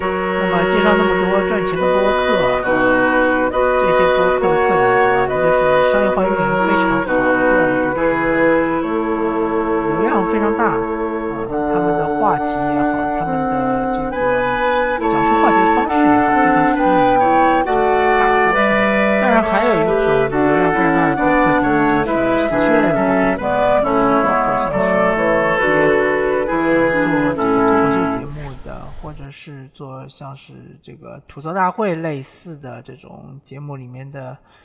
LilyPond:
<<
  \new Staff \with { instrumentName = "flute" } { \time 4/4 \tempo 4 = 68 cis''2 dis''4 b'4 | dis''4 fis''4 dis''4 cis''4 | b'2 cis''2~ | cis''4 fis''2. |
gis''4 a''4 fis''4 g''4 | fis''4 e''2 fis''4~ | fis''4 e''4. d''8 cis''4 | d''8 cis''8 b'2 a'4 | }
  \new Staff \with { instrumentName = "oboe" } { \time 4/4 ais'2 b'4 fis'4 | b'4 cis''4 b'4 ais'4 | fis'4 gis'4 a'2~ | a'1 |
b'4 cis''4 a'4 b'8 cis''8 | d''2 cis''8 b'8 a'4 | d''8 cis''8 b'8 gis'8 a'8 b'8 e'4 | a'2 gis'4 e'4 | }
  \new Staff \with { instrumentName = "clarinet" } { \time 4/4 fis'2. dis'4 | fis'2.~ fis'8 e'8 | dis'4 e'2.~ | e'4 d'2.~ |
d'4 e'4 d'4. e'8 | fis'4 b'4 a'8 g'8 fis'8 e'8 | d'4 e'8 d'8 cis'8 b8 cis'8 b8 | a4 fis'4 e'8 d'8 cis'4 | }
  \new Staff \with { instrumentName = "bassoon" } { \time 4/4 fis2 b4 b,4 | b4 ais4 b4 fis4 | b,4 e4 a2~ | a4 d4 d'4 c'4 |
b4 a4 d'8 c'8 b4 | a4 g4 a4 d'8 cis'8 | b8 a8 gis8 e8 fis8 gis8 a8 gis8 | fis8 e8 d4 e4 a,4 | }
>>